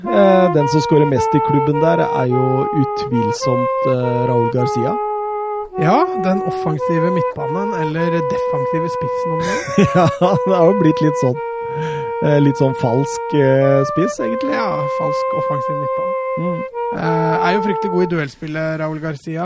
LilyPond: \new Staff \with { instrumentName = "saxophone" } { \time 4/4 \tempo 4 = 106 f'4 ais'4 a'4 ais'4 | gis'4. ais'8 c''4 ais'4 | gis'2 fis'2 | b'4 ais'4 b'2~ |
b'4 cis''4 b'2 | ais'1 | d''4 c''2.~ | c''4. ais'8 a'2 | }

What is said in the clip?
Eh, Den som skårer mest i klubben der, er jo utvilsomt eh, Raúl Garcia. Ja, den offensive midtbanen, eller defensive spissen om det. vil. ja, det har jo blitt litt sånn Litt sånn falsk spiss, egentlig. Ja, falsk offensiv midtbane. Mm. Eh, er jo fryktelig god i duellspillet, Raúl Garcia.